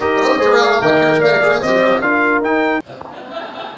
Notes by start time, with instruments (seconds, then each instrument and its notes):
0.00 tuba D#4, trombone G4, horn A#4, trumpet D#5
0.37 tuba G#3, trombone G#4, horn C5
0.59 horn D5, trumpet F5
0.81 tuba D#3, trombone A#4, horn D#5, trumpet G5
1.20 tuba A#3, horn D5, trumpet F5
1.42 trombone G#4
1.60 tuba C4, trombone G4, horn C5, trumpet D#5
2.00 tuba D4, trombone F4, horn A#4, trumpet F5
2.41 tuba D#4, trombone D#4, trumpet G5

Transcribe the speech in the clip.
But I looked around all my charismatic friends, and they're like, uh,